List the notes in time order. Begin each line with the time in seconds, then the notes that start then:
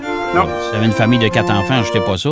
0.00 D4 F4 A4 F5
0.23 C4
0.42 A#3 D5 G5
0.85 C4 E4 C5
1.28 F3 F4 A5
1.71 A#3 A#4 D5